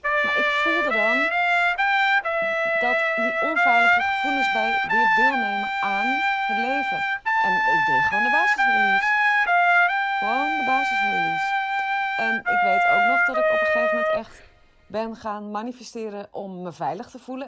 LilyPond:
\new Staff \with { instrumentName = "trumpet" } { \time 4/4 \tempo 4 = 135 d''2 e''4 f''4 | g''4 e''2. | f''4 g''2 a''4 | g''1~ |
g''16 a''2 gis''4 g''8.~ | g''16 gis''4 f''4 g''4.~ g''16~ | g''1 | f''2 dis''2 | }